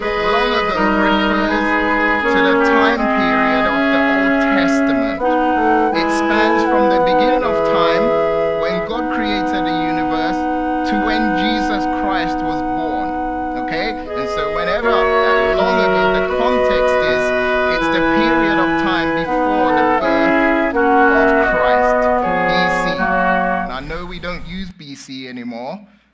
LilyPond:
<<
  \new Staff \with { instrumentName = "flute" } { \time 4/4 \tempo 4 = 81 dis''2 b'4 cis''4 | dis''4 e''2 fis''4 | gis''4 fis''4 e''2 | fis''1~ |
fis''2. dis''4 | e''2 dis''2 | gis''2 fis''4 e''4 | fis''8 e''8 dis''4 cis''2 | }
  \new Staff \with { instrumentName = "oboe" } { \time 4/4 b'4 ais'4 gis'4. g'8 | gis'2. b'4~ | b'1~ | b'1~ |
b'1 | cis''4 ais'4 b'2~ | b'2~ b'8 a'8 gis'4 | fis'2 gis'4 fis'4 | }
  \new Staff \with { instrumentName = "clarinet" } { \time 4/4 gis'4 dis'2 cis'4 | c'4 cis'2 dis'4 | e'4. dis'8 gis'2 | dis'1~ |
dis'2. gis'4 | fis'1 | e'2 dis'4 e'4 | cis'4 b2 ais4 | }
  \new Staff \with { instrumentName = "bassoon" } { \time 4/4 gis4 g4 gis4 ais4 | gis4 cis'2 b8 a8 | gis8 a8 b4 e2 | b1~ |
b1 | ais4 fis4 b4 b,4 | e2 b4 cis'4 | ais4 b4 f4 fis4 | }
>>